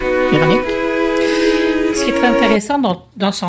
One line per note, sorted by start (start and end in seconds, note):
0.00 0.63 B3
0.00 0.65 D#4
0.00 0.63 F#4
0.00 1.93 B4
0.63 1.27 E4
0.63 2.56 E4
0.63 2.09 G#4
1.28 1.93 D#4
1.95 2.56 C#4
1.95 2.56 C#5
2.10 2.56 A#4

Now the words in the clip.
Véronique? Ce qui est très intéressant dans, dans